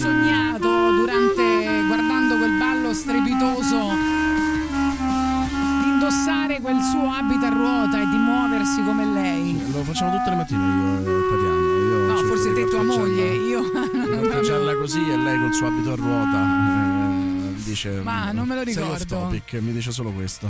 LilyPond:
\new Staff \with { instrumentName = "clarinet" } { \time 4/4 \tempo 4 = 109 dis'4 f'4 g'8 f'8 dis'4~ | dis'4. cis'8 c'8 cis'8 dis'4~ | dis'8 cis'8 c'4 cis'2 | c'4 cis'2.~ |
cis'2 b4 cis'4 | fis'1~ | fis'4. gis'16 a'16 gis'4 dis'4~ | dis'4 cis'2. | }